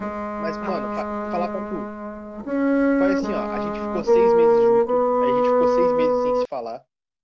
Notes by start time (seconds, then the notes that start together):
0.00 G#3
2.45 C#4
3.22 G#3
4.05 A#3
4.85 B3